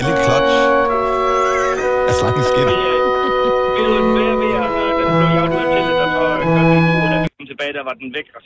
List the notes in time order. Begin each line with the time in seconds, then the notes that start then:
0.00 A#3 C#4 C#5 F#5
0.88 F#4 E5
1.76 B3 B4 D#5
3.77 A3
4.61 G#3 E4 E5
5.08 E3
5.50 B3 F#5
6.01 D#4
6.40 E3 E4 G#5
6.85 D#4